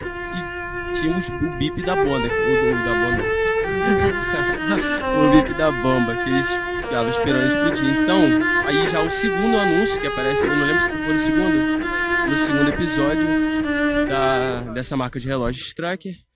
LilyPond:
\new Staff \with { instrumentName = "cello" } { \time 4/4 \tempo 4 = 132 f'1 | g'8 ais'8 a'4 f'4 a'4 | g'4 f'4 dis'8 d'8 c'4 | f'2. ais4 |
d'4 dis'4. f'8 g'8 gis'8 | g'2 gis'4 f'4 | dis'2 f'4 dis'8 d'8 | dis'2 d'4 g'4 | }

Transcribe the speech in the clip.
e tinha os, o bip da bomba, o, o da bomba. o bip da bomba, que eles ficavam esperando explodir. Então, aí já o segundo anúncio que aparece, eu não lembro se foi no segundo? Foi. No segundo episódio da, dessa marca de relógio Stracker.